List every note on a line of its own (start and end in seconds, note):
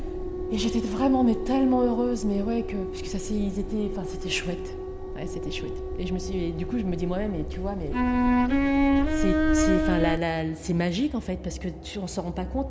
0.00 7.92 F#4
7.92 8.49 B3
8.49 9.05 C#4
9.05 10.17 D#4